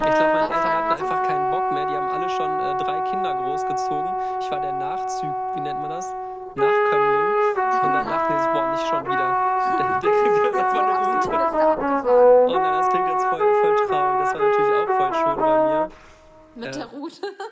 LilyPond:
\new Staff \with { instrumentName = "trombone" } { \time 4/4 \tempo 4 = 121 dis'4 e'4 fis'2~ | fis'1~ | fis'1~ | fis'4~ fis'16 gis'2 fis'8.~ |
fis'16 e'2 fis'4.~ fis'16~ | fis'16 gis'4 fis'4. e'8 dis'8 cis'16~ | cis'16 b4 fis'4.~ fis'16 gis'4 | fis'4 gis'4 fis'8 e'8 dis'4 | }